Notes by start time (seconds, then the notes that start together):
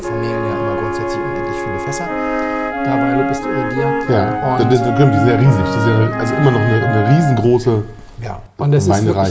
0.00 C#3 F4 G#4 C#5
2.02 C4 D#4 D#5
2.71 C#4 F5
3.37 C4 D#4 G#5
3.74 A#3 C#4
4.04 C4 D#4 F#5
4.41 G#3 C4
4.74 C#4 F5
5.42 F#3 A#4 D#5
6.08 G#3 C4 G#4
6.75 C#3 G#3 F5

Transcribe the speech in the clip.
vermehlen ja immer grundsätzlich unendlich viele Fässer. Da bei Lopez Heredia. Ja, Und das, das, die sind ja riesig. Das ist ja also immer noch eine, eine riesengroße. Ja, und das ist Weinerei.